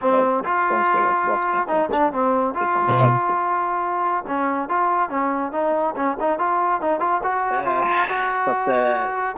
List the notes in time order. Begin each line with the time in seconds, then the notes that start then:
0.01 C4
0.44 F4
1.67 D#4
1.91 D4
2.12 C4
2.54 F4
4.27 C#4
4.68 F4
5.09 C#4
5.52 D#4
5.96 C#4
6.20 D#4
6.38 F4
6.81 D#4
7.00 F4
7.23 F#4
7.65 F4
8.08 F#4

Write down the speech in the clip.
Pavelski. Donskoj var ju tillbaka senaste matchen, men utan mm. Pavelski. Eh, så att eh,